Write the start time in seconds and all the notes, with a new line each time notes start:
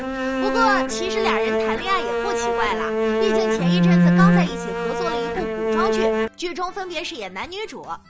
0.00 C4
0.89 A3
1.79 A#3
2.69 A3
3.58 F3
4.46 A#3
5.38 A3